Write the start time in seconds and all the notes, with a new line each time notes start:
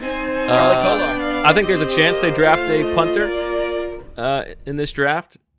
0.00 C4 D#4 C5 G#5
0.80 B3 D4 D5 G5
1.19 F5
1.62 C4 G4 C5 D#5
2.03 A#3
2.39 A3 F4 F5
2.81 D#5
3.18 A#3 A#4 D5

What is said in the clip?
Charlie Uh, Kolar. I think there's a chance they draft a punter uh, in this draft.